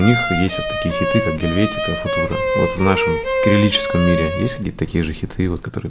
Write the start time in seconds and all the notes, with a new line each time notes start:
0.00 F5
0.49 D#5
0.90 C#5
1.40 D#5
2.05 C#5
2.31 C5
2.78 A#4
3.23 C5
3.70 C#5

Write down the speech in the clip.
них есть вот такие хиты, как Гельветика, Футура. Вот в нашем кириллическом мире есть какие-то такие же хиты, вот, которые